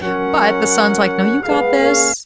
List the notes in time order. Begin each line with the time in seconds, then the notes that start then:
0.00 F#3 C#4 A#4 F#5
1.42 B3 G#4 F5
1.48 G#3
1.79 A#3 C#4